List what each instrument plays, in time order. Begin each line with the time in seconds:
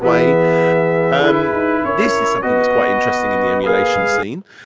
0.00 tuba E3, trombone B3, horn G#4, trumpet E5
1.20 tuba E4, trombone E4, trumpet B4
1.52 tuba D#4
1.84 tuba C#4, horn A#4, trumpet C#5
2.41 tuba B3, trombone F#4, horn B4, trumpet D#5
3.64 tuba A#3, trombone G#4, trumpet F5
3.95 tuba G#3